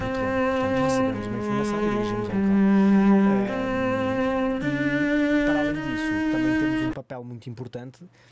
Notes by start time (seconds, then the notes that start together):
0.00 C4
1.13 G#3
2.31 G3
3.48 C4
4.61 D4
5.74 D#4